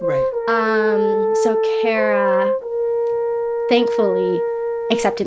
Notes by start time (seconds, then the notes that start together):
0.00 C5
0.32 A#4
0.63 A4
1.95 C5
2.61 A#4